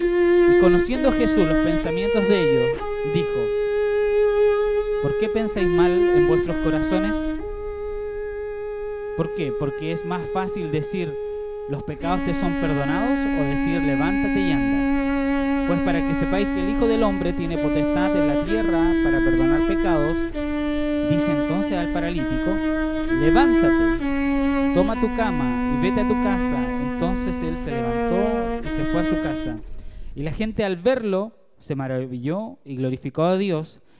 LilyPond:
\new Staff \with { instrumentName = "viola" } { \time 4/4 \tempo 4 = 65 f'4 dis'4 ais'4 gis'4~ | gis'2 f'4 dis'4 | gis'1~ | gis'4 cis'2.~ |
cis'2. d'4 | e'2 d'2 | dis'4 e'4 cis'4 b4~ | b2 ais4 dis'4 | }